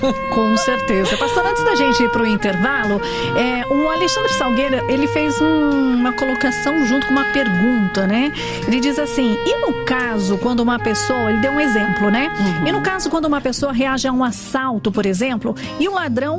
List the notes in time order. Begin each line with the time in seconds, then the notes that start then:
0.00 C5
1.19 A#4
2.38 G#4
2.97 A#4
3.61 C5
4.76 A#4
5.97 G#4
8.38 A#4
10.78 G#4